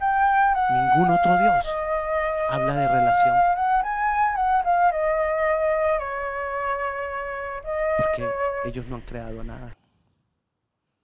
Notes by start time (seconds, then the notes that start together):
0.00 G5
0.54 F#5
1.08 F5
1.63 D#5
2.74 F5
3.55 F#5
3.82 G#5
4.35 F#5
4.64 F5
4.91 D#5
5.99 C#5
7.63 D#5
8.18 C#5